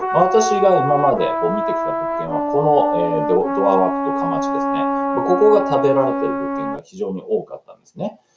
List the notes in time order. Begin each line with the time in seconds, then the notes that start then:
0.00 F#4
1.16 E4
2.28 D4
3.40 C#4